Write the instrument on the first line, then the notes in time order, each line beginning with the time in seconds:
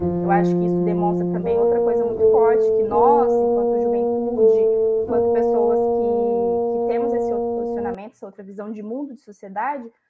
tuba
0.00 F3
1.43 A#3
2.16 A3
2.91 A#3
4.35 A3
5.08 A#3